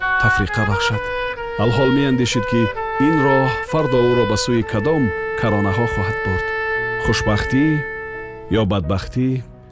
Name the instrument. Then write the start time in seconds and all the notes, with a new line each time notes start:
oboe
0.00 F#4
0.48 G#4
0.70 A#4
0.91 B4
1.36 A#4
2.31 B4
2.75 A4
3.67 B4
4.61 A4